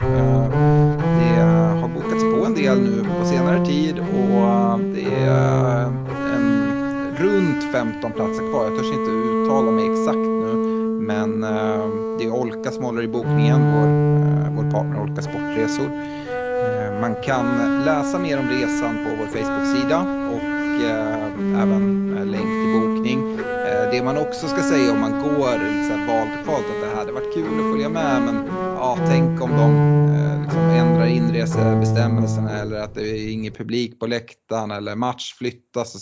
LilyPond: \new Staff \with { instrumentName = "double bass" } { \time 4/4 \tempo 4 = 59 c8 d8 e4 a8 g8 f4 | g4 c4 cis'4 d'4 | a1~ | a4 d2 d'4 |
b4 cis'4 d'4 cis'4 | d'4 g4 a4 b4 | cis'4 d'4 gis4 a8 cis'8 | fis8 e8 d4 e4 a,4 | }